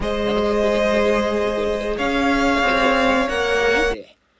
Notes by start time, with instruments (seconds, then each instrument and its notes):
0.00 cello G#3, viola G#4, violin C5 D#5
1.97 cello C#4, violin C#5 F5
2.62 cello C4
3.28 cello A#3, viola A#4, violin F#5